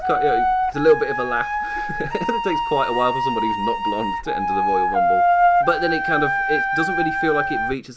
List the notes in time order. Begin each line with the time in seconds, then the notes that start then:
0.00 F#5
0.73 G#5
2.10 A#5
4.25 G#5
4.94 F5
5.62 G5